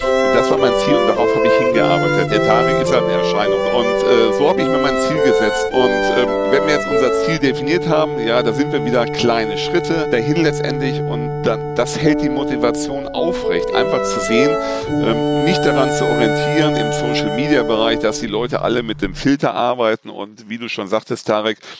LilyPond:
<<
  \new Staff \with { instrumentName = "violin" } { \time 4/4 \tempo 4 = 105 e''4 d''4 c''4 f''4 | e''4 d''2. | e''4 fis''4 g''4 e''4~ | e''4 fis''2.~ |
fis''1~ | fis''1 | e''2 fis''2~ | fis''1 | }
  \new Staff \with { instrumentName = "horn" } { \time 4/4 c''4 b'4 c''4. b'8 | c''2 b'2 | c''2 b'2 | a'1~ |
a'1~ | a'2. b'4~ | b'4 a'2.~ | a'1 | }
  \new Staff \with { instrumentName = "horn" } { \time 4/4 g'4. f'8 e'4 f'4 | g'4 a'4 g'2~ | g'4 a'4 d'2 | cis'4 d'2.~ |
d'1~ | d'1~ | d'4 cis'4 d'2~ | d'1 | }
  \new Staff \with { instrumentName = "tuba" } { \time 4/4 c'4 g4 a4 d4 | e4 f4 g2 | c'4 a4 g2 | a4 d2.~ |
d1~ | d4 d'4. cis'8 b8 a8 | g4 a4 d2~ | d1 | }
>>